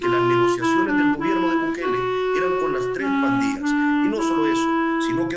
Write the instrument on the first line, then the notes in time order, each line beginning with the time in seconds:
clarinet
0.01 F4
0.59 E4
0.87 D4
1.17 E4
1.79 F#4
2.97 C#4
3.59 D4
4.14 E4